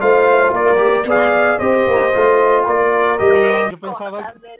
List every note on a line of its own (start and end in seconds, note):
0.00 0.51 A3
0.00 0.77 F4
0.00 0.53 C5
0.00 0.53 F5
0.51 1.04 A#3
0.51 1.06 A#4
0.51 1.08 D5
0.77 1.03 G4
1.05 1.58 B3
1.05 1.59 G#4
1.05 1.58 D5
1.05 1.59 F5
1.58 1.86 C4
1.58 2.12 G4
1.58 2.64 C5
1.58 2.65 D#5
1.86 2.13 A#3
2.13 2.66 A3
2.13 3.18 F4
2.66 3.19 A#3
2.66 3.71 A#4
2.66 3.18 D5
3.18 3.71 G3
3.18 3.71 G4
3.18 3.71 D#5